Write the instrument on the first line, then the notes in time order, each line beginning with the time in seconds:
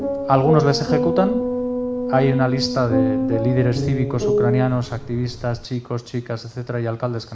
tuba
0.00 C#4
0.44 A#3
0.87 B3
2.90 C4
3.30 C#4
3.75 C#3
4.20 G#3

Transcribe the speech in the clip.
algunos les ejecutan. Hay una lista de, de, líderes cívicos ucranianos, activistas, chicos, chicas, etcétera, y alcaldes que